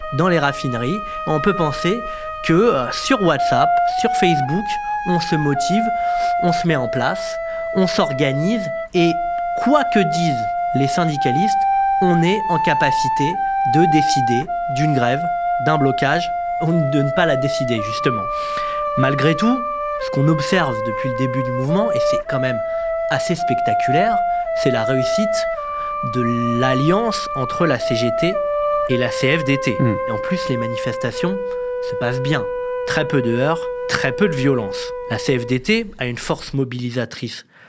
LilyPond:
\new Staff \with { instrumentName = "flute" } { \time 4/4 \tempo 4 = 54 dis''2. f''8 fis''8 | gis''4 f''4 e''2 | f''2 g''4 a''4 | g''4 f''2 e''4 |
d''2 c''4. d''8 | e''4 f''4 e''4 d''4~ | d''4 e''8 d''8 c''2 | b'1 | }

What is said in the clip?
dans les raffineries, on peut penser que euh, sur WhatsApp, sur Facebook, on se motive, on se met en place, on s'organise et quoi que disent les syndicalistes, on est en capacité de décider d'une grève, d'un blocage, ou de ne pas la décider justement. Malgré tout, ce qu'on observe depuis le début du mouvement, et c'est quand même assez spectaculaire, c'est la réussite de l'alliance entre la CGT et la CFDT. Mm. Et en plus, les manifestations se passent bien. Très peu de heurts, très peu de violence. La CFDT a une force mobilisatrice